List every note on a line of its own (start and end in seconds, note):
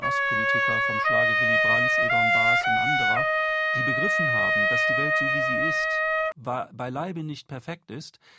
0.02 1.03 C#5
1.03 2.09 D#5
2.09 2.62 F5
2.63 3.16 F#5
3.16 6.32 D#5